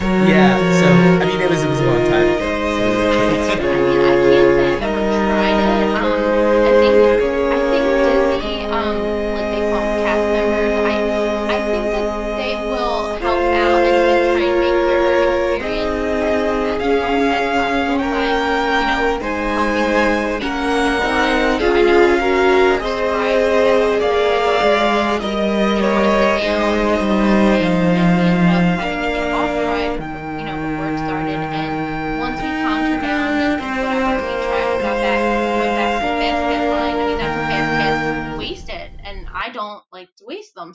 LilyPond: <<
  \new Staff \with { instrumentName = "violin" } { \time 4/4 \tempo 4 = 50 cis''4 dis''2 cis''4 | dis''4 c''4 cis''4 dis''4~ | dis''2. f''4 | cis''4 dis''4 f''4 g''4 |
gis''4 fis''4 f''4 dis''4 | f''4 dis''2 f''4~ | f''4 g''2.~ | g''4 f''2 g''4 | }
  \new Staff \with { instrumentName = "violin" } { \time 4/4 ais'2 c''4 gis'4 | ais'4 gis'4. g'8 gis'4~ | gis'2. c''4 | ais'4 gis'2 ais'4 |
c''4 ais'4 gis'8 ais'8 c''4 | d''4 dis''8 cis''8 c''2 | ais'1 | c''2 ais'2 | }
  \new Staff \with { instrumentName = "viola" } { \time 4/4 fis'4. f'8 dis'4 f'4 | dis'2 cis'4 c'4~ | c'2. f'4~ | f'4 dis'4 cis'2 |
dis'4 cis'8 dis'8 f'8 fis'8 gis'4~ | gis'4 ais'4 dis'2 | d'4 dis'2.~ | dis'2 d'4 ais4 | }
  \new Staff \with { instrumentName = "cello" } { \time 4/4 fis8 f8 dis4 gis4 cis4 | g4 gis4 ais4 gis4~ | gis2. a4 | ais4 c'4 cis'4 ais4 |
gis4 ais8 c'8 cis'4 c'4 | ais8 gis8 g4 gis8 g8 f4 | ais4 dis2 dis'8 d'8 | c'8 ais8 gis4 ais4 dis4 | }
>>